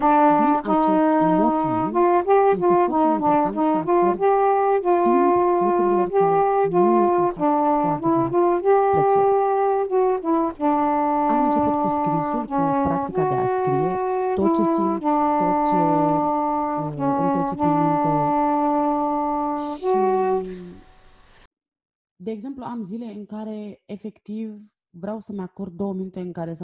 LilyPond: \new Staff \with { instrumentName = "saxophone" } { \time 4/4 \tempo 4 = 94 d'4 dis'2 f'8 g'8 | f'8 dis'8 d'8 dis'8 f'8 g'4 f'8~ | f'4. g'4 f'4 d'8~ | d'8 e'8 f'8 g'2 fis'8 |
e'8 d'2. cis'8~ | cis'8 fis'2 e'4 d'8~ | d'2~ d'8 cis'4 d'8~ | d'2. fis'4 | }